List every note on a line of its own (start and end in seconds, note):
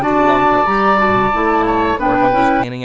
0.00 0.66 D4
0.00 0.66 F#4
0.00 1.66 D5
0.00 0.66 A5
0.66 1.32 G3
0.66 0.97 G4
0.66 0.99 A#5
0.97 1.30 F#4
0.97 1.98 A5
1.33 1.97 A3
1.33 1.97 E4
1.66 1.99 C#5
1.97 2.30 B3
1.97 2.30 D4
1.97 2.64 B4
1.97 2.64 G5
2.31 2.64 C#4
2.31 2.64 E4